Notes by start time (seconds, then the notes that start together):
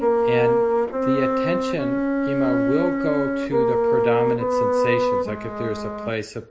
0.00 A#3
0.91 C4
1.76 C#4
3.50 A#3
4.37 B3
5.25 G#3